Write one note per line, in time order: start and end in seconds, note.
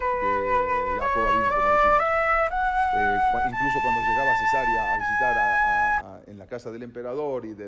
0.00 1.00 B4
1.00 1.50 C#5
1.50 1.99 D5
1.99 2.49 E5
2.50 3.50 F#5
3.51 4.99 A5
4.99 5.99 G#5